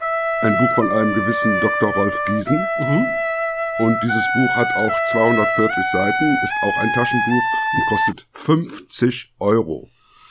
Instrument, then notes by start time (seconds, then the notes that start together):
trumpet
0.00 E5
0.80 D5
2.45 E5
4.08 F#5
4.89 E5
5.69 F#5
6.49 G#5
7.29 A5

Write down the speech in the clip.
Ein Buch von einem gewissen Dr. Rolf Giesen. Mhm. Und dieses Buch hat auch 240 Seiten, ist auch ein Taschenbuch und kostet 50 Euro.